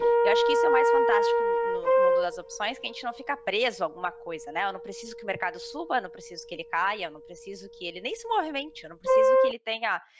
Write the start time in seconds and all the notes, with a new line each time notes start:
0.00 A#4
1.83 C5
2.29 A#4
9.05 C5